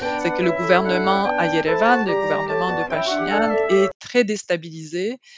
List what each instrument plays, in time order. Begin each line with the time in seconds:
0.00 tuba B3, trombone D4, horn B4, trumpet G5
0.21 trumpet F#5
0.42 tuba C#4, trombone E4, trumpet E5
0.60 horn A4
0.84 tuba D4, trumpet F#5
1.04 tuba C#4
1.20 tuba B3, trombone D4, horn D5, trumpet G5
1.65 tuba A3, trombone E4, horn C5, trumpet A5
1.87 trombone F#4
2.06 tuba G3, trombone G4, horn D5, trumpet A#5
2.47 tuba A3, horn C#5, trumpet A5
2.67 tuba B3, trombone F#4, horn D5
2.88 tuba C#4, trombone E4, horn E5, trumpet G5
3.06 tuba D4, trombone F#4, trumpet F#5
3.17 trombone G4
3.29 trombone A4, horn D5
3.49 tuba A3, trumpet E5
3.68 trombone G4, horn C#5